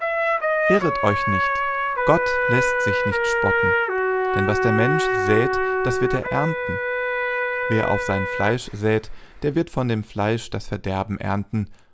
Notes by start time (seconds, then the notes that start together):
0.00 E5
0.40 D#5
0.80 C#5
1.96 B4
3.11 A#4
3.89 F#4
6.23 B4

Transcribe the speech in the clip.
Irret euch nicht, Gott lässt sich nicht spotten. Denn was der Mensch sät, das wird er ernten. Wer auf sein Fleisch sät, der wird von dem Fleisch das Verderben ernten,